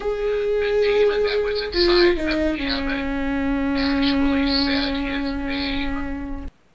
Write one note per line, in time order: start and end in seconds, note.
0.00 1.72 G#4
1.73 2.16 F4
2.16 2.57 D#4
2.57 6.46 C#4